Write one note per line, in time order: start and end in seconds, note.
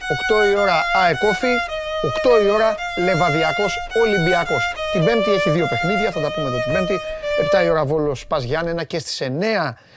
0.00 0.56 F#5
0.56 1.11 F5
1.13 1.40 F#5
1.40 1.68 F5
1.68 2.77 D#5
2.77 3.88 F5
3.90 4.45 F#5
4.45 4.73 F5
4.76 5.01 D#5
5.01 5.56 D5
5.58 6.12 F5
6.12 7.22 D#5
7.22 7.77 D5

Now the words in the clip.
8 η ώρα ΑΕΚ Όφη. 8 η ώρα Λεβαδιακός Ολυμπιακός. Την Πέμπτη έχει δύο παιχνίδια, θα τα πούμε εδώ την Πέμπτη. 7 η ώρα Βόλος Πας Γιάννενα και στις 9